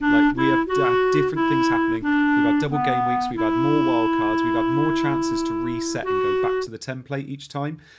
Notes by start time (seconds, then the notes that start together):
0.01 D4
0.34 E4
0.66 F#4
1.32 E4
2.00 D4
2.68 B3
3.33 E4
6.02 F#4